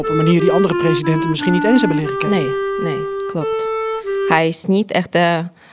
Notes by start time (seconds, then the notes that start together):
0.02 A4
0.36 G4
0.68 F4
1.01 E4
1.37 D4
2.02 G4
3.37 A4
4.03 G4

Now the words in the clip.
Op een manier die andere presidenten misschien niet eens hebben leren kennen. Nee, nee, klopt. Hij is niet echt de